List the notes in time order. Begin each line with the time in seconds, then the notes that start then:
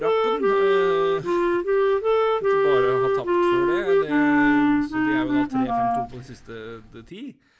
0.00 A4
0.39 G4
1.23 F4
1.64 G4
2.00 A4
2.41 G4
3.23 F4
3.84 G4
4.07 D4
4.88 D#4
5.25 D4
5.50 C4
5.65 A#3